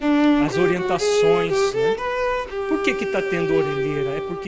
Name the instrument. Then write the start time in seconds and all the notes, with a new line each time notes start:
violin
0.00 D4
0.51 G4
0.76 F#4
0.99 G#4
1.49 G4
1.73 A4
1.97 B4
2.50 G4